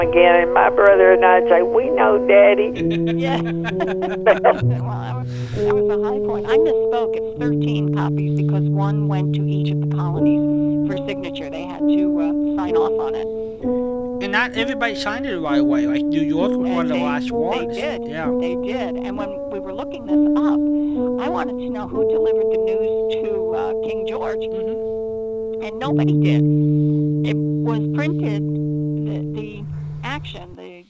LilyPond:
\new Staff \with { instrumentName = "tuba" } { \time 4/4 \tempo 4 = 65 b4 ais4 b4 e4 | fis4 b,4 gis4 a4 | d2. d'8. cis'16~ | cis'8. d'4 a4 b4 cis'16~ |
cis'8. d'4 b4 ais4 b16~ | b8. cis'4 d'4 b4 a16~ | a1 | d1 | }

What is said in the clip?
again, and my brother and I'd say, "We know, Daddy." Yeah. well, that was, that was a high point. I misspoke. It's 13 copies because one went to each of the colonies for signature. They had to uh, sign off on it. And not everybody signed it right away. Like New York was Uh, one of the last ones. They did. Yeah. They did. And when we were looking this up, I wanted to know who delivered the news to uh, King George, Mm-hmm. and nobody did. It was printed, the, the action, the